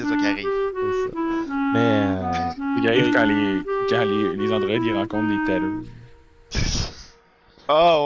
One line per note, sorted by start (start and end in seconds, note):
0.00 0.36 D4
0.41 0.72 G4
0.72 1.08 F#4
1.12 1.45 E4
1.45 2.17 C#4
2.17 2.53 B3
2.56 2.91 C#4
2.91 3.63 D4
3.64 4.35 G4
4.35 4.70 F#4
4.70 5.06 E4
5.09 5.81 D#4